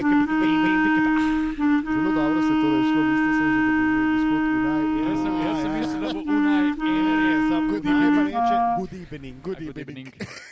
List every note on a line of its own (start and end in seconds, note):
0.00 0.25 D4
0.25 1.53 D#4
1.57 1.82 D4
1.83 6.24 D#4
6.24 6.75 D4
6.77 7.78 D#4
7.82 8.30 D4
8.30 8.81 A#3